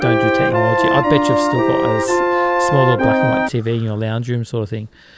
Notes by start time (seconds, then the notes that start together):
0.00 E4 G4 C5 G5
0.52 F4 A5
0.77 E4
1.03 D4 D5 A#5
1.54 E4 G4 C5
2.07 F4 A5
2.97 C4 D#4 G5